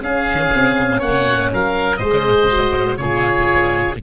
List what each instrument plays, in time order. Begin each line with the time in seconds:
0.00 tuba C#4, horn C#4, oboe G#4 F5
0.54 tuba C4
0.99 tuba A#3, oboe C#5 F#5
1.52 tuba F#3, oboe A#4 F5
1.96 tuba G#3, horn G#4, oboe C5 D#5
2.49 horn F#4
2.97 tuba C#3, horn F4, oboe G#4 C#5